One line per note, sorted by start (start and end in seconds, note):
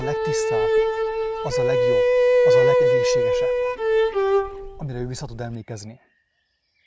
0.00 1.49 A4
1.49 3.76 B4
3.76 4.13 A4
4.13 4.51 G4